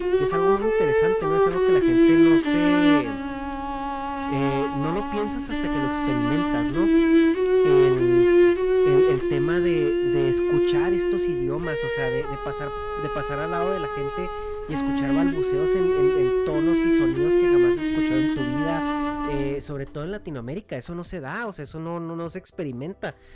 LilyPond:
\new Staff \with { instrumentName = "viola" } { \time 4/4 \tempo 4 = 98 fis'8 g'8 a'4 g'8 fis'8 e'4 | d'4 cis'2.~ | cis'4 d'2 e'4 | fis'4 f'4 fis'4 f'4~ |
f'2. ais'4 | gis'1 | cis'4 fis'2 e'4 | f'4 dis'4 d'2 | }